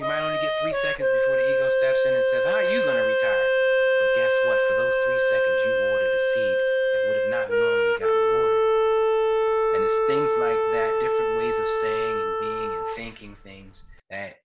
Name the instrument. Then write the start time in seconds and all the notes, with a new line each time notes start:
clarinet
0.00 D#5
0.71 C#5
0.99 C5
7.48 A#4
8.00 A4